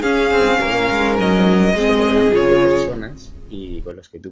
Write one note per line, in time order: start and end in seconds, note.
0.00 0.31 C#4
0.00 1.74 C#4
0.00 0.57 G#4
0.00 1.16 F5
0.31 0.59 C4
0.60 0.89 A#3
0.60 1.74 A#4
0.90 1.18 G#3
1.18 1.73 F#3
1.18 2.33 D#5
1.73 2.30 G#3
1.73 2.31 C4
1.73 2.89 G#4
2.31 2.90 C#3
2.31 2.88 F4
2.31 2.91 C#5